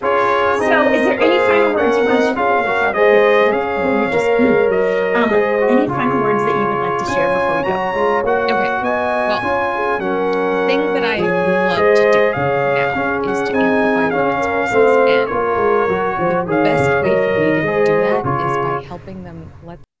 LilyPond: <<
  \new Staff \with { instrumentName = "trumpet" } { \time 4/4 \tempo 4 = 102 cis''4 dis''4 f''4 fis''4 | f''4 dis''4 f''2 | dis''2 cis''2 | gis''4 ais''4 fis''4 gis''4~ |
gis''4 fis''2 gis''4 | dis''4 f''4. fis''8 gis''4 | f''2 cis''2 | f''4 dis''2 cis''4 | }
  \new Staff \with { instrumentName = "horn" } { \time 4/4 gis'4. ais'8 c''4 ais'4 | gis'8 ais'8 c''4 cis''2~ | cis''4 c''4 gis'2 | cis''2. dis''4 |
cis''8 gis'8 ais'2 cis''4 | c''4 cis''4 gis'2~ | gis'8 ais'8 c''4 ais'4. c''8 | cis''2 c''4 gis'4 | }
  \new Staff \with { instrumentName = "trombone" } { \time 4/4 f'4 dis'4 gis'4 cis'8 dis'8 | f'8 fis'8 gis'2 ais'4~ | ais'4 gis'8 fis'8 f'2~ | f'4 fis'8 f'8 fis'2 |
f'4 cis'2 gis'4~ | gis'2 cis'4 dis'4 | cis'4 c'4 f'4 fis'4 | gis'4 ais'4 gis'8. fis'16 f'4 | }
  \new Staff \with { instrumentName = "tuba" } { \time 4/4 cis'4 c'4 ais8 gis8 ais8 c'8 | cis'4 gis4 cis'8 c'8 ais8 gis8 | fis4 gis4 cis2 | cis'4 fis8 gis8 ais4 b4 |
cis'4 fis2 f8 fis8 | gis4 cis4 cis'4 c'4 | cis'4 a4 ais8 gis8 fis8 f8 | dis8 cis8 fis8 dis8 gis4 cis4 | }
>>